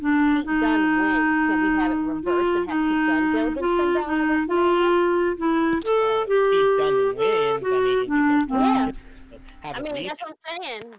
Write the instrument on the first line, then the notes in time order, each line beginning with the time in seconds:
clarinet
0.00 D4
0.44 D#4
2.22 F4
2.66 D#4
3.59 F4
4.04 D#4
4.47 F4
5.37 E4
5.83 A4
6.26 G4
7.15 A4
7.61 F#4
8.05 D4
8.46 C4